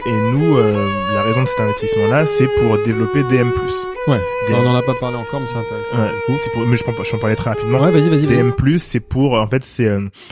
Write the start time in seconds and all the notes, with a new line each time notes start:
0.00 B4
0.39 G#4
0.74 C#5
1.44 B4
1.80 A4
2.17 G#4
2.91 F#4
3.94 B4
5.02 A#4
7.51 G#4
8.23 G4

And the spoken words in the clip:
Et nous, euh, la raison de cet investissement-là, c'est pour développer DM+. Ouais. On en a pas parlé encore, mais c'est intéressant. Ouais, du coup. c'est pour, mais je peux, en- je peux en parler très rapidement. Ouais, vas-y, vas-y. DM+, c'est pour, en fait, c'est euh,